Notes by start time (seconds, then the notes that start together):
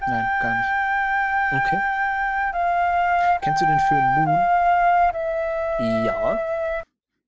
0.00 G5
2.52 F5
3.41 G5
4.26 F5
5.12 E5